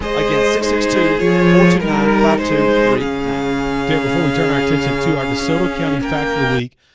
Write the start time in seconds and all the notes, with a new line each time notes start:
0.00 G#3 G#4 C5 D#5
0.59 D#4 G#4 C5
1.18 F3 F4 C#5
1.79 G3 D#4 A#4
2.38 G#3 G#4 C5
2.99 C#3 C#4 F5
5.41 C#4
6.00 A#3 A#4 G5